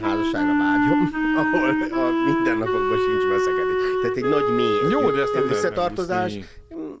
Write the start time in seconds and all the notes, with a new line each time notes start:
0.00 E4
0.34 D4
1.10 D#4
1.89 E4
2.63 F#4
4.20 G#4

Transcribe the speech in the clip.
házasságra vágyom, ahol a mindennapokban sincs veszekedés. Tehát egy nagy mély Jó, de ezt nem összetartozás. Mm,